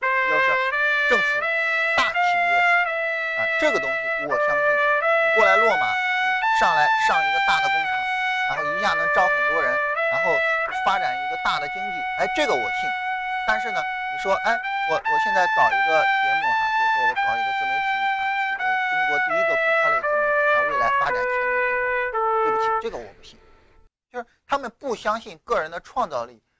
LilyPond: \new Staff \with { instrumentName = "trumpet" } { \time 4/4 \tempo 4 = 84 c''4 d''4 e''4 f''4 | e''2 d''4 e''4 | fis''4 a''4 g''4 fis''4 | d''2 e''4 fis''4~ |
fis''1~ | fis''8 g''8 a''4 g''4 a''4 | g''2 fis''4 e''4 | d''4 cis''8 b'4. a'4 | }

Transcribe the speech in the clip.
也就是政府、大企业啊，这个东西我相信。你过来落马，你上来上一个大的工厂，然后一下能招很多人，然后去发展一个大的经济，哎，这个我信。但是呢，你说，哎，我我现在搞一个节目哈，比如说我搞一个自媒体啊，这个中国第一个股票类自媒体啊，未来发展前景很广阔。对不起，这个我不信，就是他们不相信个人的创造力。